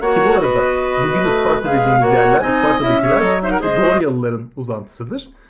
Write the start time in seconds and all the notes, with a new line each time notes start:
0.00 A#3 F#4 C#5 F#5
0.40 B3 B4 D#5
1.23 A3
1.61 G#3 G#4 F5
1.99 A#3 F#4 C#5 F#5
2.39 C4 D#4 D#5 G#5
2.79 C#4 E4 E5
3.02 G#4 C#5
3.17 F#3 A4 D#5
3.42 D#4 C5 E5
3.50 A#4 F#5
3.59 G#3 G#4 C5 D#5
3.80 F#4